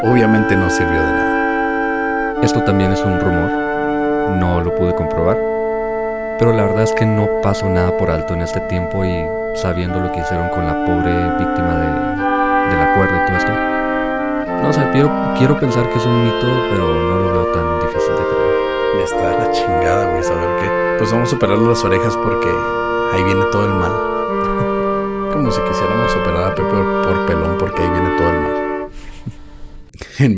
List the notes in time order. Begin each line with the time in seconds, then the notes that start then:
0.00 C#4 E4 A4 G5
2.33 D4 F#5
3.51 D3
4.63 A3 C#4 E5
9.83 D4 F#5
11.00 C4
12.16 B3 G4 G5
13.30 C4 D#4 D#5
14.16 D4
14.45 F3 C4 A4
15.04 G3 A#4
15.61 A3 F4 C5
16.76 A#3 D5
17.35 A#4
17.91 D#3 G4 C5
19.08 D3 F4 F5
19.65 D#3
20.20 F3 A4 C5
21.37 A#2 A#4 D5
23.11 A#3
23.68 A3
24.27 G3 G4
25.41 F#3 A4 C5
26.55 G3 G4 A#4
27.72 D4 F#4 A4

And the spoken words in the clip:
obviamente no sirvió de nada. Esto también es un rumor, no lo pude comprobar, pero la verdad es que no pasó nada por alto en este tiempo y sabiendo lo que hicieron con la pobre víctima de, de la cuerda y todo esto. No sé, quiero, quiero pensar que es un mito, pero no lo veo tan difícil de creer. Ya está de la chingada, güey, saber qué. Pues vamos a operarle las orejas porque ahí viene todo el mal. Como si quisiéramos operar a Pepe por pelón porque ahí viene todo el mal. en